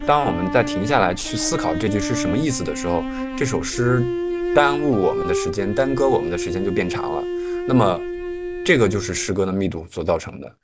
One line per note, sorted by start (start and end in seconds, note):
0.00 1.23 D4
1.25 1.85 D#4
1.85 2.47 D4
2.47 3.70 C4
3.73 4.92 F4
4.92 5.54 G4
5.57 9.28 F4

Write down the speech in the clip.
当我们在停下来去思考这句是什么意思的时候，这首诗耽误我们的时间，耽搁我们的时间就变长了。那么，这个就是诗歌的密度所造成的。